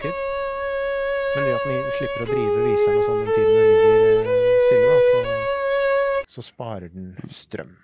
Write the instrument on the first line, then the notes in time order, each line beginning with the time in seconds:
violin
0.00 C#5
2.26 G#4
3.25 A4
4.25 B4
5.24 C#5